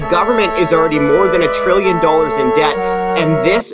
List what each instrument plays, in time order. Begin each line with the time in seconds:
0.00 bassoon A3, trombone A4, viola C#5, flute E5
0.91 trombone B4, viola D5
1.36 bassoon G#3
1.82 bassoon A3, trombone A4, viola C#5
2.72 bassoon F#3, trombone A#4, flute F#5
3.17 flute E5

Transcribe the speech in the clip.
government is already more than a trillion dollars in debt. And this